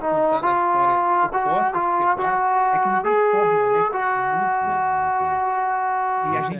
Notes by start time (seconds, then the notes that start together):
0.00 D#4
0.42 F4
1.33 F#4
1.74 F4
2.17 F#4
3.04 G#4
3.92 F#4